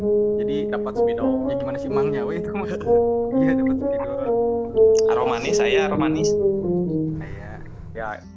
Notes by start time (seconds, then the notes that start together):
0.00 G#3
0.95 A#3
1.20 C4
1.43 C#4
1.88 G#3
2.85 A#3
3.31 C4
3.81 C#4
4.25 A#3
4.74 A3
5.20 A#3
5.45 G#3
5.69 G3
5.93 D#3
6.16 G#3
6.39 G3
6.63 F3
6.86 D#3